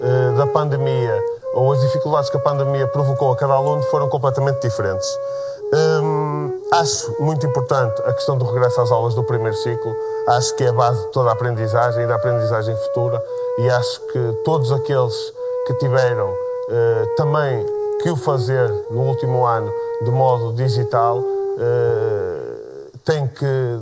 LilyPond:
\new Staff \with { instrumentName = "horn" } { \time 4/4 \tempo 4 = 86 gis'4 ais'4 c''4 cis''4~ | cis''4 c''4 cis''2 | gis'4 fis'8 gis'8 ais'8 b'8 cis''4 | b'4 a'2. |
b'8 cis''8 d''4 cis''4 b'4 | a'2 b'2 | ais'4 gis'4 fis'8 gis'8 ais'4~ | ais'4. gis'8 g'4 gis'4 | }